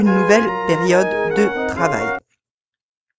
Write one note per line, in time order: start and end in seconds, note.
0.00 0.44 G#3
0.00 0.88 F4
0.00 0.43 B4
0.00 0.47 G#5
0.44 1.09 F#3
0.44 1.76 A#4
0.44 0.90 A#5
0.88 1.32 D#4
0.88 1.30 G#5
1.11 1.33 G#3
1.30 1.54 A#3
1.30 1.55 C#4
1.30 1.73 F#5
1.54 1.76 C4
1.54 1.75 D#4
1.75 2.19 C#4
1.75 1.97 F4
1.75 1.96 G#4
1.75 2.19 F5
1.96 2.19 F#4
1.96 2.18 A#4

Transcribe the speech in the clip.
une nouvelle période de travail.